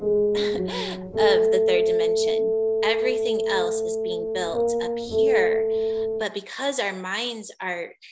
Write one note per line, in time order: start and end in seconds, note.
0.00 0.56 G#3
0.56 1.13 F#3
1.13 4.53 A3
4.53 5.09 A#3
5.10 6.23 A3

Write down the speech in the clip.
of the third dimension. Everything else is being built up here. But because our minds are